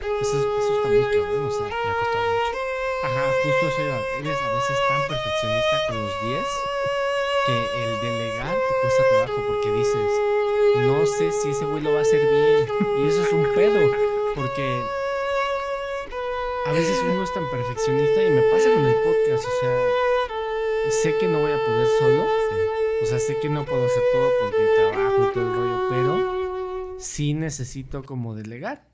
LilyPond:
\new Staff \with { instrumentName = "violin" } { \time 4/4 \tempo 4 = 71 gis'2 ais'4 c''4~ | c''4 cis''4 dis''4 cis''4~ | cis''2 c''4 gis'4~ | gis'2 a'4 gis'4~ |
gis'4 cis''2 b'4~ | b'4 a'2 b'4 | a'1 | b'4 a'8 g'8 fis'2 | }